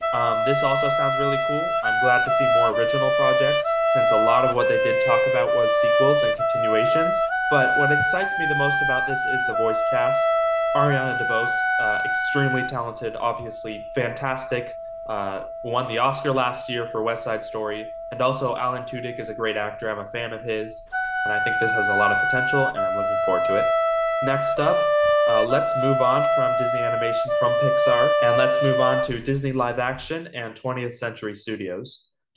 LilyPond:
\new Staff \with { instrumentName = "clarinet" } { \time 4/4 \tempo 4 = 66 e''2 fis''8 e''8 d''4 | e''4 c''4 d''4 e''4 | fis''4 g''4 fis''8 e''4. | fis''2 e''2~ |
e''1~ | e''2. fis''4~ | fis''4 e''2 d''4 | e''2 d''2 | }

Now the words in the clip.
Um, this also sounds really cool. I'm glad to see more original projects since a lot of what they did talk about was sequels and continuations. But what excites me the most about this is the voice cast. Ariana DeBose, uh, extremely talented, obviously fantastic. Uh, won the Oscar last year for West Side Story, and also Alan Tudyk is a great actor. I'm a fan of his, and I think this has a lot of potential, and I'm looking forward to it. Next up, uh, let's move on from Disney Animation from Pixar and let's move on to Disney Live Action and 20th Century Studios.